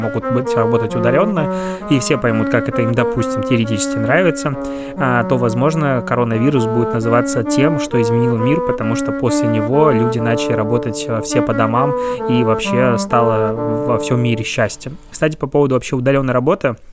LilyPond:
\new Staff \with { instrumentName = "bassoon" } { \time 4/4 \tempo 4 = 133 cis'8 c'8 ais4 f4 fis4 | gis4 cis'4 c'8 ais8 c'4 | cis'2 cis4 fis4~ | fis2 gis8 a4 cis'8~ |
cis'8 d'4 ais4 b4 cis'8~ | cis'8 d'4 a4 d4.~ | d4 d'8 cis'8 b4 a4 | g4 a4 d2 | }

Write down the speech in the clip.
могут быть работать удаленно, и все поймут, как это им, допустим, теоретически нравится, а, то, возможно, коронавирус будет называться тем, что изменил мир, потому что после него люди начали работать а, все по домам, и вообще стало во всем мире счастье. Кстати, по поводу вообще удаленной работы,